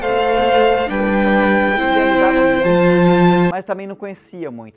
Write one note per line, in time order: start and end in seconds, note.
0.00 0.88 A3
0.00 0.86 A4
0.00 0.89 C5
0.00 0.89 F5
0.86 1.78 G3
0.86 1.74 D4
0.86 1.78 B4
0.86 2.64 G5
1.76 2.63 C4
1.76 2.63 E4
1.76 3.51 C5
2.63 3.51 F3
2.63 3.51 F4
2.63 3.51 A5